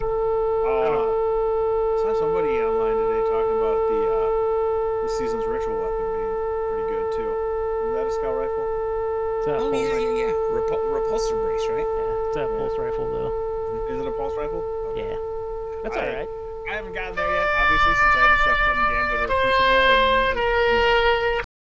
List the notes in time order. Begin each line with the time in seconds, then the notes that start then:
0.00 A4
17.16 D5
19.28 C5
20.35 A#4